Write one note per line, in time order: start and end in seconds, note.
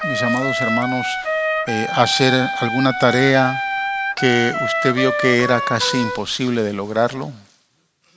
0.00 0.41 D#5
0.41 0.82 E5
0.82 1.23 F#5
1.24 1.66 D#5
1.66 2.89 G5
2.89 3.30 F#5
3.33 4.16 G5
4.16 4.53 F#5
4.53 4.94 E5
4.96 5.37 D5
5.39 5.79 C#5
5.79 6.21 B4